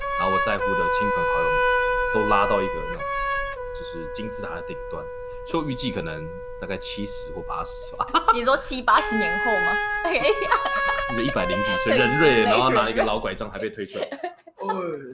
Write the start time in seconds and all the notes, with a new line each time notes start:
0.00 C#5
0.58 B4
2.98 C#5
3.56 B4
8.95 G#4
10.18 C#5
11.36 C5
11.97 G#4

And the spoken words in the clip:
然后我在乎的亲朋好友们，都拉到一个那种就是金字塔的顶端。就预计可能大概七十或八十吧。你说七八十年后吗？对，你就一百零几岁，人瑞，然后拿一个老拐杖还被推出来。